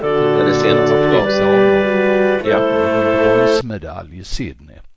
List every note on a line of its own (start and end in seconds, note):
0.00 1.19 D3
0.00 1.24 F#4
0.00 1.20 A4
0.00 2.42 D5
1.19 2.39 G3
1.19 1.83 G4
1.19 2.43 B4
1.83 2.39 F#4
2.39 3.60 A3
2.39 3.59 E4
2.39 3.61 A4
2.39 3.61 C5